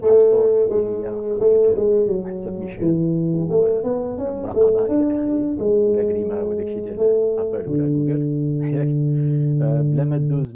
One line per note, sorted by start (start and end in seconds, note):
0.01 0.68 A3
0.68 1.38 G#3
1.40 1.74 A3
1.76 2.06 G#3
2.06 2.76 F#3
2.80 3.49 E3
3.49 3.83 A3
3.83 4.17 B3
4.17 4.52 C#4
4.54 4.88 A3
4.88 5.58 D4
5.59 6.97 G#3
6.97 7.66 A3
7.66 10.45 D3